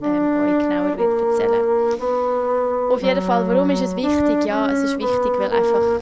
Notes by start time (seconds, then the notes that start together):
0.00 D4
0.97 A#3
1.99 B3
3.01 F#3
4.01 D4
4.48 C#4
5.00 B3
5.50 A#3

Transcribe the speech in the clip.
ähm, euch genauer wird erzählen. Auf jeden Fall, warum ist es wichtig? Ja, es ist wichtig, weil einfach